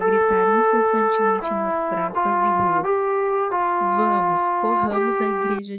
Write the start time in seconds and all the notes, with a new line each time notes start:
0.00 A4
1.41 E4
2.15 F4
2.84 G4
3.51 F4
4.92 G4